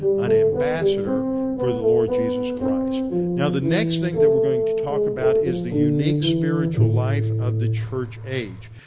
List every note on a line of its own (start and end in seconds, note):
0.00 0.26 G3
0.26 0.51 A3
0.54 0.79 B3
0.79 1.05 G3
1.06 1.57 C4
1.57 1.81 B3
1.81 2.07 A3
2.08 2.59 B3
2.60 3.10 C4
3.10 3.61 F3
3.61 4.13 E3
4.14 4.89 A3
4.89 5.15 G#3
5.20 5.44 A3
5.44 5.70 F3
5.71 6.21 D3
6.21 6.73 E3
6.76 7.79 A2